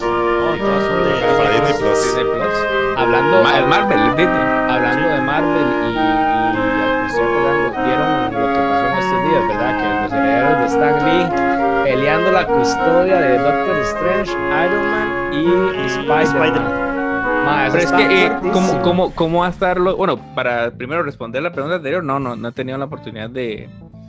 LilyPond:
<<
  \new Staff \with { instrumentName = "flute" } { \time 4/4 \tempo 4 = 101 d''4 dis''4 f''4 dis''4~ | dis''4 gis''4 g''4 dis''4 | gis''2 g''4 gis''4~ | gis''4 fis''4 f''4 ais''4 |
gis''8 fis''8 f''4 fis''4 f''4 | dis''4 fis''4 f''4 dis''4 | cis''2. ais'4 | b'8 ais'8 gis'2 fis'4 | }
  \new Staff \with { instrumentName = "oboe" } { \time 4/4 ais'1 | c''4 ais'4 dis''8 d''8 g'4 | gis'4 ais'2 c''4 | cis''4 dis''4 cis''2 |
c''4 gis'4 ais'4 gis'8 ais'8 | c''4 ais'4 gis'8 cis''4 c''8 | gis'2 ais'8 gis'8 fis'4 | f'8 fis'4. f'4 cis'4 | }
  \new Staff \with { instrumentName = "clarinet" } { \time 4/4 f'4 g'4 gis'4 g'4 | gis'8 g'8 f'4. d'8 dis'4~ | dis'4 f'4 dis'2 | f'4 dis'4 gis'4 fis'8 f'8 |
dis'4 cis'4. dis'8 f'8 g'8 | gis'4 cis'8 dis'8 f'16 fis'16 gis'4 fis'8 | f'2 fis'4 cis'4~ | cis'4 dis'4 cis'8 b8 ais4 | }
  \new Staff \with { instrumentName = "bassoon" } { \time 4/4 ais4 g8 f8 dis8 d8 dis4 | gis4 ais4 b4 c'4~ | c'4 d'4 dis'4 c'4 | ais4 c'4 cis'4 fis4 |
gis4 cis'8 b8 ais8 c'8 cis'4 | gis4 ais8 c'8 cis'4 gis4 | cis2 fis8 gis8 ais8 b8 | cis'4 b8 gis8 cis'4 fis4 | }
>>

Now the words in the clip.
para No, Disney todas son de para Disney Plus. Disney Plus. Hablando, Ma- hab- Marvel, Disney. hablando Sí. de Marvel y, y me estoy acordando, vieron lo que pasó en estos días, ¿verdad? Que los herederos de Stan Lee peleando la custodia de Doctor Strange, Iron Man y, Y Spider-Man. Spider-Man. Ma, eso Pero es está que, eh. ¿cómo, cómo, ¿cómo va a estarlo? Bueno, para primero responder la pregunta anterior, no, no, no he tenido la oportunidad de,